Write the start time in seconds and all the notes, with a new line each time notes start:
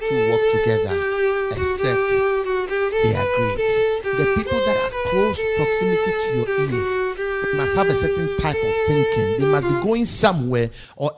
0.00 A4
0.88 G4
1.57 F#4
1.78 G4
2.45 F#4
2.69 G4
2.91 A4
3.13 B4
3.56 A4
4.04 G4
4.46 C5
4.91 B4
5.36 A4
6.46 G4
6.71 F#4
7.16 G4
8.51 A4
9.39 G4
9.62 F4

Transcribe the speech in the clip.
two walk together except they agree? The people that are close proximity to your ear, must have a certain type of thinking. They must be going somewhere, or